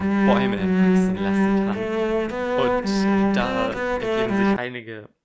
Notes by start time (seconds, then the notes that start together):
0.00 G3
0.58 F#3
1.16 G3
1.74 A3
2.29 B3
2.83 G3
3.43 C4
3.73 B3
4.00 A3
4.29 G3